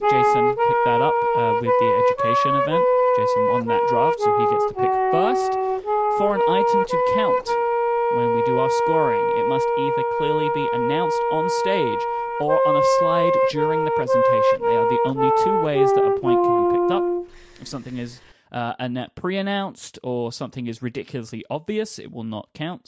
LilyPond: \new Staff \with { instrumentName = "saxophone" } { \time 4/4 \tempo 4 = 111 gis'4 ais'2 b'4 | cis''4 b'4.~ b'16 ais'4 gis'16~ | gis'8. fis'2 gis'4 ais'16~ | ais'8. b'4 ais'2~ ais'16~ |
ais'1~ | ais'2. c''4~ | c''4 ais'4 c''4 ais'4 | a'4 g'4 f'2 | }